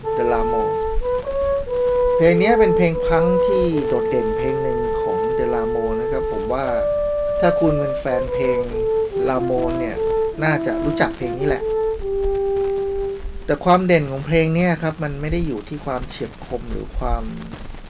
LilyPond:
\new Staff \with { instrumentName = "horn" } { \time 4/4 \tempo 4 = 145 a'2~ a'8 b'8 cis''4 | b'4. a'4. b'4~ | b'4 a'2.~ | a'1 |
d''2.~ d''8 c''8 | b'4 a'4 g'8 f'8 e'4 | a'4 e'2 f'8 g'8 | a'4 g'2. | }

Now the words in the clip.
The Ramones เพลงนี้เป็นเพลงพังที่โดดเด่นเพลงหนึ่งของ The Ramones นะครับ ผมว่า ถ้าคุณเป็นแฟนเพลง Ramones เนี่ย น่าจะรู้จักเพลงนี้แหละแต่ความเด่นของเพลงนี้ครับ มันไม่ได้อยู่ที่ความเฉียบคมหรือความ